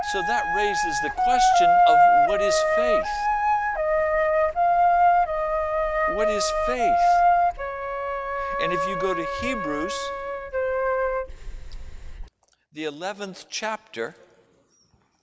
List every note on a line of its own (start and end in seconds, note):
0.00 1.12 G#5
1.15 1.52 F#5
1.52 2.27 F5
2.27 3.02 D#5
3.02 3.76 G#5
3.76 4.51 D#5
4.54 5.25 F5
5.25 6.75 D#5
6.77 7.52 F5
7.57 10.52 C#5
10.52 11.27 C5